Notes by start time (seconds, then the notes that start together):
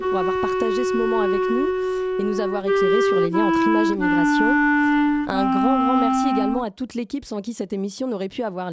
0.00 F#4
2.64 G4
3.29 E4
3.97 D4
5.29 C4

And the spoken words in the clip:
pour avoir partagé ce moment avec nous et nous avoir éclairé sur les liens entre image et migration. Un grand, grand merci également à toute l'équipe sans qui cette émission n'aurait pu avoir